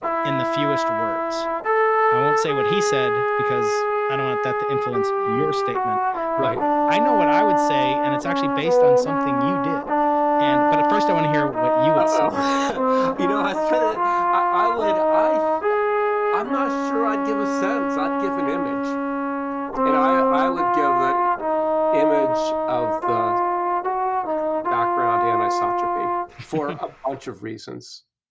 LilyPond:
\new Staff \with { instrumentName = "trombone" } { \time 4/4 \tempo 4 = 73 e'2 a'4 gis'4~ | gis'2 g'4 fis'8 e'8 | d'2 cis'8 b8 cis'4 | d'2 dis'4 cis'8 c'8 |
cis'8 dis'8 f'4 dis'4 gis'4 | cis'1 | c'4 f'4 dis'2 | f'4 fis'8 dis'8 f'2 | }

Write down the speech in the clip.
in the fewest words? I won't say what he said because I don't want that to influence your statement. Right. I know what I would say, and it's actually based on something you did. And but at first, I want to hear what you would Uh-oh. say. you know, I, I, I would. I I'm not sure. I'd give a sentence. I'd give an image, and I I would give the image of the background anisotropy for a bunch of reasons.